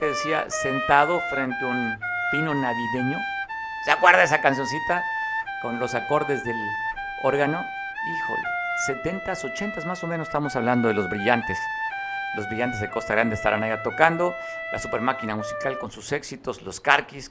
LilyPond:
\new Staff \with { instrumentName = "trumpet" } { \time 4/4 \tempo 4 = 121 d''4 dis''4 f''4 g''4 | f''4 ais''4 g''4 a''4~ | a''4 ais''4 a''4 g''4~ | g''4 a''4 g''2 |
a''4 f''4 e''2~ | e''4 fis''4. g''8 a''4 | g''4 fis''4 e''2 | fis''8 e''2~ e''8 d''4 | }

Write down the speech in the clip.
Que decía, sentado frente a un pino navideño. ¿Se acuerda esa cancioncita? Con los acordes del órgano. Híjole, 70s, 80s más o menos estamos hablando de los brillantes. Los Brillantes de Costa Grande estarán allá tocando, la super máquina musical con sus éxitos, los Carquis